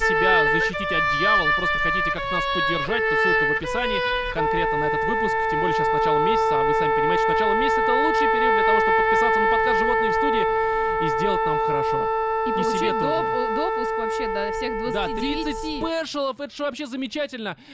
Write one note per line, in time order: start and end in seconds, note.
0.00 0.72 A4
0.73 2.17 D5
2.17 2.88 C#5
2.88 3.60 A4
3.63 4.35 B4
4.36 15.90 A4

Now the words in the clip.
себя защитить от дьявола, просто хотите как нас поддержать, то ссылка в описании конкретно на этот выпуск. Тем более сейчас начало месяца, а вы сами понимаете, что начало месяца это лучший период для того, чтобы подписаться на подкаст «Животные в студии» и сделать нам хорошо. И себе получить доп- допуск вообще до всех Да, 29. 30 спешалов, это же вообще замечательно.